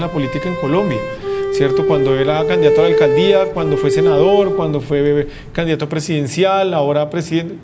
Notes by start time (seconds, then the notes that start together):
0.00 C5
1.21 G4
2.35 A4
3.55 G4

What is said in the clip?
la política en Colombia, ¿cierto? Cuando era candidato a la alcaldía, cuando fue senador, cuando fue candidato presidencial, ahora presidente,